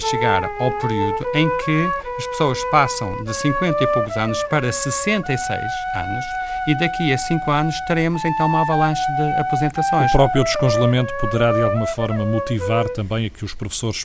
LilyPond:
\new Staff \with { instrumentName = "flute" } { \time 4/4 \tempo 4 = 148 a'4 gis'4 a'4 b'4 | cis''4 b'2. | cis''4 d''4 e''8 d''8 cis''4~ | cis''4 fis''2.~ |
fis''1 | a''4. g''8 fis''2 | g''4 fis''8 e''8 d''4 cis''4 | d''4 e''8 d''16 e''16 cis''4 b'4 | }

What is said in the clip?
chegar ao período em que as pessoas passam de 50 e poucos anos para 66 anos e daqui a 5 anos teremos então uma avalanche de aposentações. O próprio descongelamento poderá de alguma forma motivar também a que os professores